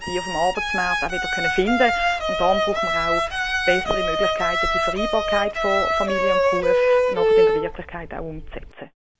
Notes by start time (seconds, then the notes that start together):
0.00 A#5
0.55 G#5
1.09 F#5
1.66 F5
2.20 D#5
2.74 E5
3.30 F#5
3.85 D#5
4.39 E5
4.96 D#5
5.54 E5
6.07 C#5
6.62 B4
7.15 A4